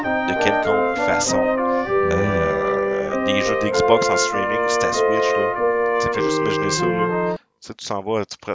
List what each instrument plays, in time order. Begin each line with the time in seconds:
0.00 tuba C4, trombone D#4, horn D#5, trumpet G5
0.36 tuba A#3, trombone D4
0.63 tuba A3, trombone C4, trumpet F5
0.94 tuba B3, trombone D4, horn D5
1.24 tuba C4, trombone D#4, horn C5, trumpet D#5
1.56 trombone F4, trumpet D5
1.85 tuba G3, trombone G4, horn B4
3.09 tuba C4, horn C5, trumpet D#5
3.44 tuba A#3
3.71 tuba A3, trombone F4, trumpet F5
4.31 tuba A#3, horn A#4, trumpet D5
4.92 tuba A3, horn C5, trumpet D#5
5.55 tuba A#3, horn A#4, trumpet D5
6.13 tuba D#3, trombone G4, trumpet C5
6.76 tuba F3, trombone F4, horn A4
7.09 trombone D#4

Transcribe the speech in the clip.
de quelconque façon. Mmh. des jeux d'Xbox en streaming sur ta Switch, là. Ça fait juste imaginer ça, là. Tu, sais, tu s'en vas, tu,